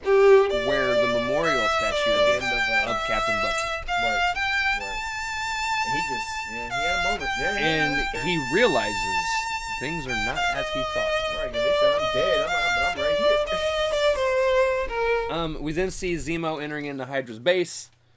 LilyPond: \new Staff \with { instrumentName = "violin" } { \time 4/4 \tempo 4 = 125 g'4 d''2 e''4 | d''4 g''4 e''2 | f''4 g''4 a''2~ | a''2 f''4 g''4~ |
g''4 a''2.~ | a''4 g''8 f''8 dis''2 | d''4 dis''4 f''4 d''4 | dis''4 d''8 c''4. ais'4 | }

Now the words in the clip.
where the memorial statue At the is end of, um, Cap and Bucky, right, right. And he just, yeah, he had a moment. Yeah, he and moment he realizes things are not as he thought. right because they said I'm dead. I'm like, but I'm right here. Um, we then see Zemo entering into Hydra's base,